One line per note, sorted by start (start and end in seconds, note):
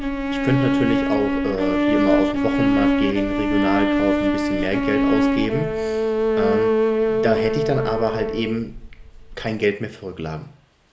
0.00 1.56 C#4
1.58 2.34 D4
2.34 3.12 C#4
3.14 4.70 D4
4.71 5.48 C#4
5.48 8.60 A3